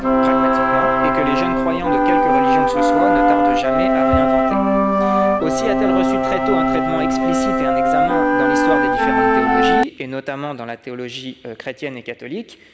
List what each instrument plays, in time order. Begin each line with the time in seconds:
0.00 bassoon C3, clarinet C4, oboe E4, flute C5
1.81 bassoon B3, clarinet D4, oboe G4, flute G5
2.23 clarinet C4
2.73 clarinet D4, flute F5
3.61 clarinet C4, bassoon C4, flute E5
4.49 bassoon G3, flute D5
4.95 clarinet B3
5.37 bassoon C3, clarinet C4, flute E5
7.18 bassoon C4
7.64 flute F5
8.06 bassoon B3, clarinet D4, flute G5
8.96 bassoon A3, clarinet C4, oboe A4
9.44 flute F#5